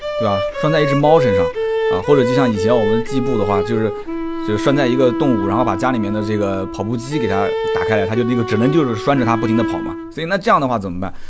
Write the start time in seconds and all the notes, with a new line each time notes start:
0.00 D5
0.53 C#5
1.02 B4
1.54 A4
2.02 B4
2.54 A4
3.06 G#4
4.05 E4
7.10 A4
8.13 F#4
9.13 E4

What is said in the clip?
对吧？拴在一只猫身上啊，或者就像以前我们计步的话，就是。就拴在一个动物，然后把家里面的这个跑步机给它打开来，它就那个只能就是拴着它不停的跑嘛。所以那这样的话怎么办？